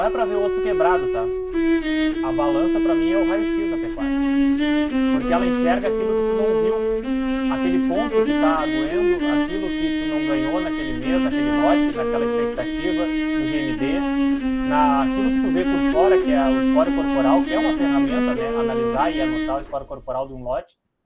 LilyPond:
\new Staff \with { instrumentName = "viola" } { \time 4/4 \tempo 4 = 98 fis'2~ fis'8 e'8 dis'8 e'8~ | e'2~ e'8 cis'4 d'8 | c'8 b4 a2 c'8~ | c'4 d'16 a16 d'8 dis'8 f'8 d'8 dis'8~ |
dis'2 c'8 d'4 ais8~ | ais8 dis'2 cis'4 c'8~ | c'4. cis'8 fis'8 c'4 cis'8~ | cis'8 dis'8 cis'8 b8 ais4 dis'4 | }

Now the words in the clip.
é para ver osso quebrado, tá? A balança, para mim, é o raio-x da pecuária. Porque ela enxerga aquilo que tu não viu, aquele ponto que está doendo, aquilo que tu não ganhou naquele mês, naquele lote, naquela expectativa do GMD, naquilo que tu vê por fora, que é o score corporal, que é uma ferramenta, né? Analisar e anotar o score corporal de um lote.